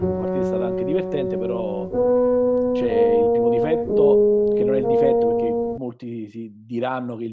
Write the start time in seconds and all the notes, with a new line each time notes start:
0.00 F#3
1.92 B3
2.89 A#3
3.88 G#3
4.83 A#3